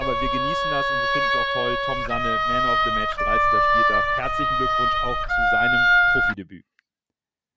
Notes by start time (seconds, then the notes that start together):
0.00 C#5
2.09 D#5
3.17 D5
4.21 D#5
5.28 F5